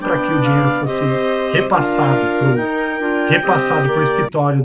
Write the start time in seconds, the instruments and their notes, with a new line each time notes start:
0.00 bassoon B3, clarinet D4 G5, viola D5
0.43 clarinet F5
0.84 bassoon C4, clarinet G4 D#5, viola C5
1.71 bassoon D4, clarinet F4 F5, viola A#4
2.56 bassoon D#4, clarinet D#4 G5
2.99 bassoon D4, clarinet F4
3.41 bassoon C4, clarinet G4, viola D#5
3.86 bassoon A#3, viola D5